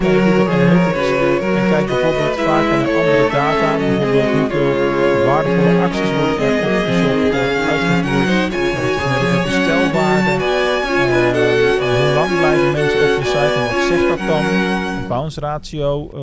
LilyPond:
<<
  \new Staff \with { instrumentName = "violin" } { \time 4/4 \tempo 4 = 127 cis''1 | dis''4 e''4 cis''4 e''4 | dis''4. cis''2~ cis''8~ | cis''8 dis''2. f''8~ |
f''4 fis''4 gis''2 | fis''4 a''4 gis''2 | fis''4 gis''2 fis''4 | gis''2 fis''2 | }
  \new Staff \with { instrumentName = "violin" } { \time 4/4 ais'4 gis'8 ais'8 b'4 ais'4 | b'2 a'2~ | a'8 gis'8 fis'8 f'2 gis'8~ | gis'8 ais'4 gis'2~ gis'8~ |
gis'4 ais'8 c''8 cis''2~ | cis''2 d''4 cis''8 b'8 | a'4 d''4 cis''8 b'8 a'4 | d''4 cis''8 b'8 ais'2 | }
  \new Staff \with { instrumentName = "viola" } { \time 4/4 fis'4 gis'4 fis'8 f'8 fis'4~ | fis'4 e'4. dis'8 cis'4~ | cis'8 c'4 gis2 cis'8~ | cis'4. c'8 ais8 c'4 cis'8~ |
cis'4. dis'8 f'8 fis'8 gis'4 | cis'4 fis'2 f'4 | fis'2 f'4 fis'4~ | fis'4 f'4 cis'2 | }
  \new Staff \with { instrumentName = "cello" } { \time 4/4 fis4 f4 cis4 fis4 | b8 a8 gis4 a4. gis8 | fis8 gis4 cis2 f8~ | f8 fis8 dis8 gis8 fis8 f8 dis8 cis8 |
dis8 f8 fis4 cis8 dis8 cis8 f8 | fis8 gis8 fis4 b4 cis'8 d'8~ | d'8 cis'8 b4 cis'4 d'8 cis'8 | b4 cis'4 fis2 | }
>>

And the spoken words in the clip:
naar je Google Analytics en kijk bijvoorbeeld vaker naar andere data. Bijvoorbeeld hoeveel waardevolle acties worden er op de shop uh, uitgevoerd. Wat is de gemiddelde bestelwaarde? Um, uh, hoe lang blijven mensen op de site en wat zegt dat dan? Een bounce ratio